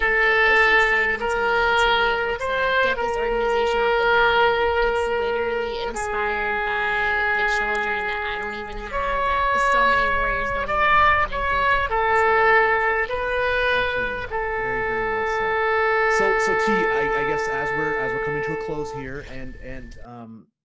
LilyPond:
\new Staff \with { instrumentName = "oboe" } { \time 4/4 \tempo 4 = 101 a'2 ais'2 | c''4 ais'2.~ | ais'2 gis'2~ | gis'2. cis''4~ |
cis''2 d''4 cis''4 | a'2 b'2 | a'1~ | a'1 | }